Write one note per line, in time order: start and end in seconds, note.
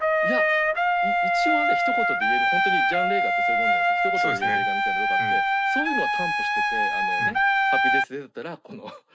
0.00 0.73 D#5
0.75 2.20 F5
2.20 2.93 G5
2.93 4.39 F5
4.40 5.84 G5
5.84 7.31 G#5
7.34 8.04 G5